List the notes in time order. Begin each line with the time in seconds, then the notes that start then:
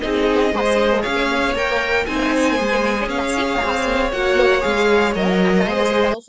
0.00 C4 D#4 G#4 D#5
0.52 G#3 G#4 C5
1.01 C#4 C#5 F5
1.54 A#3 A#4 G5
2.05 C4 D#4 C5 G#5
2.56 G#3 G#4
3.06 C#4 C#5 F5
3.63 C4
4.12 A#3 F#4 F#5
4.60 G#3 G#4 F5
5.14 F#3 A#4 D#5
5.65 G#3 G#4 C5